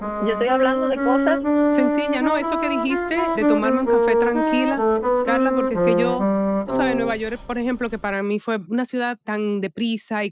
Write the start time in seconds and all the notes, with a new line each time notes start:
0.00 G#3
0.46 C4
0.94 C#4
1.42 D4
2.20 D#4
2.41 E4
2.88 F4
3.15 E4
3.39 D4
3.61 C4
3.85 A#3
4.34 D#4
4.76 A3
5.01 B3
5.25 C4
5.74 F3
6.18 G3
6.66 C3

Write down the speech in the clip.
Yo estoy hablando de cosas. Sencilla, ¿no? Eso que dijiste de tomarme un café tranquila, Carla, porque es que yo, tú sabes, Nueva York, por ejemplo, que para mí fue una ciudad tan deprisa y